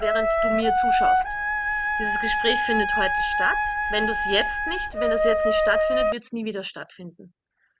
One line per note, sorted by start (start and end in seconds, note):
0.00 0.61 E5
0.62 1.23 F#5
1.24 4.91 G#5
4.92 6.12 D#5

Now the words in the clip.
während du mir zuschaust. Dieses Gespräch findet heute statt. Wenn du es jetzt nicht, wenn es jetzt nicht stattfindet, wird es nie wieder stattfinden.